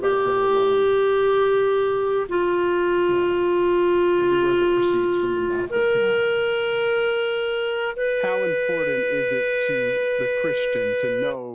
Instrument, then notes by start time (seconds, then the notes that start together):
clarinet
0.00 G4
2.28 F4
5.69 A#4
7.96 B4